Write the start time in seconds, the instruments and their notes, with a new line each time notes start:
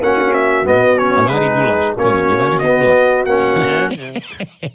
0.00 tuba A#3, trombone C#4, horn F#4, trumpet F#5
0.33 trumpet E5
0.64 trombone B3, tuba B3, trumpet D#5
0.98 trombone C#4, trumpet C#5
1.28 tuba G#3, trombone D#4, horn G#4, trumpet B4
1.97 tuba A#3, trombone C#4, horn F#4, trumpet C#5
2.58 tuba B3, trumpet D#5
2.65 trombone B3
3.25 tuba A#3, trombone C#4, trumpet F#5